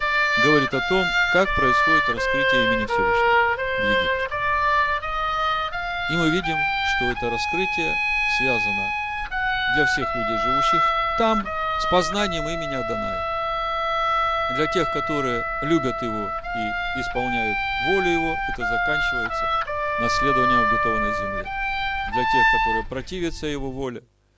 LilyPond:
\new Staff \with { instrumentName = "oboe" } { \time 4/4 \tempo 4 = 84 d''4 f''4 d''4 c''4 | ais'4 c''4 d''4 dis''4 | f''4 g''4 gis''2~ | gis''4 fis''4 e''2 |
dis''4 e''2.~ | e''2. f''4 | g''2 f''4 e''8 d''8~ | d''2 g''4 a''4 | }